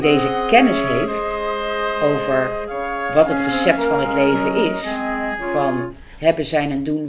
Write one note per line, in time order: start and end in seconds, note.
0.00 0.56 C4
0.00 3.23 G#4
0.00 0.54 D#5
0.00 0.54 F#5
0.54 1.09 C#4
0.54 1.07 C#5
0.54 1.07 E5
1.07 2.70 G#3
1.07 2.67 C5
1.07 2.67 D#5
2.67 3.24 C#3
2.67 3.23 C#5
2.67 4.27 F5
3.24 4.82 C#4
3.24 3.49 C#4
3.24 3.79 G#4
3.49 3.76 C4
3.76 4.03 A#3
3.76 4.83 A#4
4.03 4.29 G#3
4.29 4.84 F#3
4.29 5.37 D#5
4.82 5.37 G#3
4.82 5.35 C4
4.82 5.91 G#4
5.37 5.91 C#3
5.37 5.92 F4
5.37 5.91 C#5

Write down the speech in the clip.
deze kennis heeft over wat het recept van het leven is, van hebben, zijn en doen